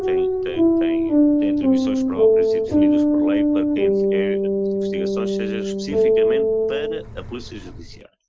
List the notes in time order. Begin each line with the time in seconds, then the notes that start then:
0.00 F#4
0.56 E4
1.09 D4
1.61 C4
2.15 A3
2.70 D4
3.76 G3
5.91 A3